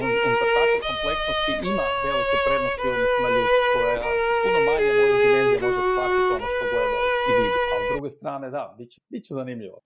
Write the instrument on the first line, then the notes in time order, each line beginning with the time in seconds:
violin
0.00 A#4
0.81 D#5
1.63 C#5
2.77 B4
4.02 A#4
4.78 G#4
5.61 F#4
6.39 B4